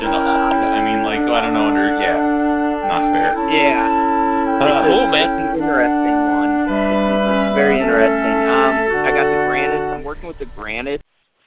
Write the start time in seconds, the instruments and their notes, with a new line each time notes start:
0.00 bassoon C#4, clarinet E4, oboe A#4, flute G5
0.56 oboe A4
1.09 clarinet D4, bassoon D4, flute F#5
2.81 flute G5
3.32 bassoon C#4, clarinet E4, flute A5
4.45 flute G5
5.56 clarinet D4, bassoon D4, flute F#5
6.66 bassoon G3, oboe B4, flute E5
7.22 clarinet C#4
7.53 clarinet B3
7.78 bassoon A3, clarinet C#4, oboe A4
8.86 bassoon D3, clarinet F#4, flute F#5